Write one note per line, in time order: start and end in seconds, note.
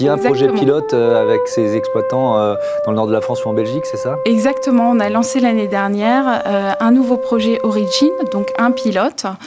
0.02 0.77 G4
0.77 1.01 A4
1.01 1.48 B4
1.48 2.48 C5
2.50 3.00 D5
3.02 6.00 C5
6.00 6.99 D5
6.99 8.99 C5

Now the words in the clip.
Il y a un projet pilote euh, avec ses exploitants dans le nord de la France ou en Belgique, c'est ça? Exactement. On a lancé l'année dernière un nouveau projet Origin, donc un pilote.